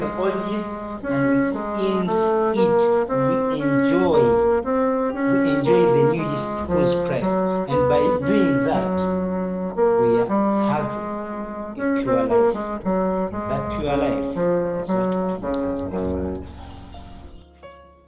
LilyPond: \new Staff \with { instrumentName = "bassoon" } { \time 4/4 \tempo 4 = 117 gis2 cis'4 gis4 | a4 ais4 c'4 cis'4 | ais4 c'4 cis'4 ais4 | gis4 f4 fis4 b4 |
cis'4 fis2 ais4 | g4 gis2 cis'8 c'8 | ais8 gis8 fis4 gis4 cis4 | f4 fis4 cis4 fis,4 | }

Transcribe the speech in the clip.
the old yeast, and within it we enjoy, we enjoy the new yeast who's Christ. And by doing that, we are having a pure life. And that pure life is what pleases the Father.